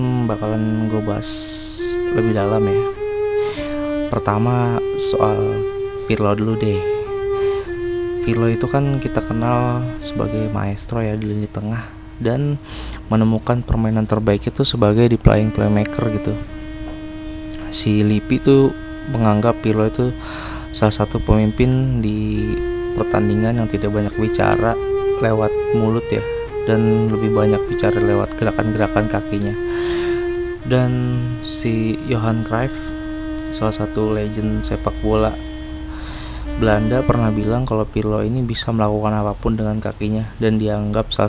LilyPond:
\new Staff \with { instrumentName = "viola" } { \time 4/4 \tempo 4 = 51 dis'4. f'8 g'8 gis'8 d'8 g'8~ | g'4. gis'8 g'8 f'4 dis'8~ | dis'8 d'8 dis'2.~ | dis'4 d'4 dis'2~ |
dis'2. f'4 | dis'8 f'8 g'8 gis'8 ais'8 gis'8 g'8 f'8 | dis'4 f'4 dis'2~ | dis'2. d'4 | }